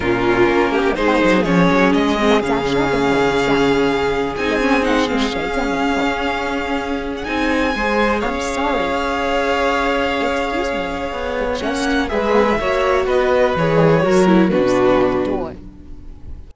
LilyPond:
<<
  \new Staff \with { instrumentName = "violin" } { \time 4/4 \tempo 4 = 124 ais'2 c''4 cis''4 | dis''4 f''2.~ | f''4 gis''4 fis''8 f''4.~ | f''2~ f''8. fis''16 gis''4~ |
gis''4 f''2.~ | f''1 | fis''4 e''2 dis''4 | cis''2 b'2 | }
  \new Staff \with { instrumentName = "violin" } { \time 4/4 f'4. g'8 gis'2~ | gis'1~ | gis'1~ | gis'1 |
c''4 cis''2.~ | cis''1~ | cis''4 b'4 cis''4 b'4~ | b'4 ais'4 fis'2 | }
  \new Staff \with { instrumentName = "viola" } { \time 4/4 cis'2 dis'4 cis'4~ | cis'8 c'8 cis'2.~ | cis'4 dis'8 cis'8 dis'8 c'8 cis'4~ | cis'2. dis'4 |
gis'1~ | gis'1 | cis'4 gis'4 fis'2 | gis'4 fis'8 e'8 d'2 | }
  \new Staff \with { instrumentName = "cello" } { \time 4/4 ais,4 ais4 gis8 fis8 f8 fis8 | gis4 cis2.~ | cis4 c'4. gis8 cis'4~ | cis'2. c'4 |
gis4 cis'2.~ | cis'2. b4 | ais4 gis4 ais4 b4 | e4 fis4 b,2 | }
>>